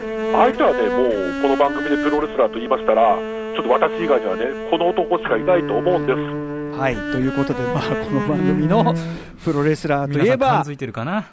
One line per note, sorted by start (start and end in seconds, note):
0.00 0.54 A3
0.54 1.10 B3
1.14 1.65 C#4
1.65 2.20 D4
2.23 5.26 A3
5.26 6.92 D3
6.94 7.22 D4
7.23 7.51 C#4
7.51 7.79 B3
7.79 8.07 A3
8.07 8.31 G#3
8.31 8.59 F#3
8.59 9.15 E3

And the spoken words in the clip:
相手はね、もうこの番組でプロレスラーと言いましたら、ちょっと私以外にはね、この男しかいないと思うんです。はい、ということで、まあ、この番組のプロレスラーといえば皆さん感づ、いてるかな？